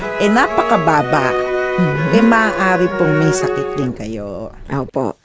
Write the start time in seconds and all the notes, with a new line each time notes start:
0.00 G#3 G#4 B4 E5
0.48 A#3 C#5
0.96 B3 F#4 D#5
1.45 B4
1.94 G#3 F4 C#5
2.90 F#3 F#4 A#4
3.40 G#4